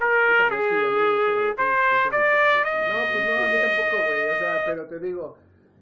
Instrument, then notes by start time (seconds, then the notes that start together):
trumpet
0.00 A#4
0.50 G#4
1.57 C5
2.11 D5
2.64 D#5